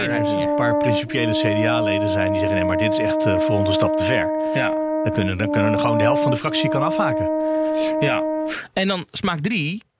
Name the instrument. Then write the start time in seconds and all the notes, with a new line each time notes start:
horn
0.00 D4
1.06 D#4
5.37 D4
6.41 D#4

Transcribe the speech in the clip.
paar- meerderheid meer. Een paar principiële CDA-leden zijn die zeggen: nee, maar dit is echt eh, voor ons een stap te ver. Ja. Dan kunnen, dan kunnen gewoon de helft van de fractie kan afhaken. ja. En dan smaak drie.